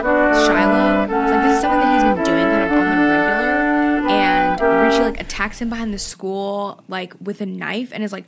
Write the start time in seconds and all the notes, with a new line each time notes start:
0.00 B3 D4 F#4 D5
0.29 A3
0.53 G3 B4 E5
1.07 A3 C#4 A4 F#5
1.61 B3 D4 B4 G5
2.14 C#4 E4 A4 E5
2.68 D4 F#5
2.85 A3
2.94 D4
4.01 B3 B4 G5
4.57 A#3 C#4 G4 E5